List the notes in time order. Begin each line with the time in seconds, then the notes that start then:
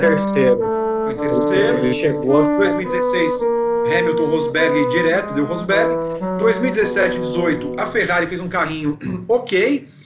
0.00 G3
0.59 A3
1.15 D3
2.27 D4
2.83 B3
3.39 A#3
4.55 B3
5.10 G#3
5.68 E3
6.19 F#3
6.79 B2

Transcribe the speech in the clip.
terceiro. Foi terceiro. Ele chegou. 2016, Hamilton, Rosberg direto, deu Rosberg. 2017 18, a Ferrari fez um carrinho ok,